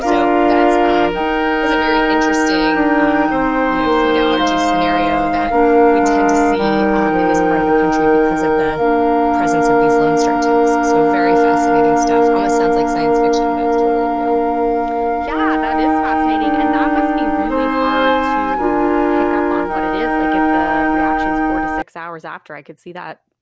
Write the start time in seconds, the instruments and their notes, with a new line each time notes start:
0.00 bassoon D4, clarinet F4, oboe A#4, flute F5
1.12 clarinet D#4, bassoon D#4, flute G5
2.74 bassoon D4
3.30 bassoon C4, oboe C5
3.84 bassoon A#3
4.38 bassoon G#3, flute F5
5.50 bassoon A#3, clarinet D4, oboe A#4
6.01 bassoon G#3
6.57 bassoon G3, clarinet D#4, flute G5
7.11 bassoon F3
7.67 bassoon D#3
8.76 bassoon A#3, clarinet D4, flute F5
15.27 bassoon D#4, clarinet D#4, flute G5
16.40 bassoon D4
17.48 bassoon C4, oboe C5, flute G#5
18.57 bassoon D4, clarinet F4, oboe A#4
19.67 bassoon D#4, clarinet D#4, flute G5